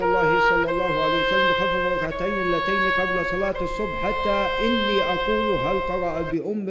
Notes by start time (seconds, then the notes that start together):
0.00 A#4
0.66 C5
2.10 C#5
3.54 C5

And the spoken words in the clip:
الله صلى الله عليه وسلم يخفف ركعتين اللتين قبل صلاة الصبح حتى إني أقول هل قرأ بأم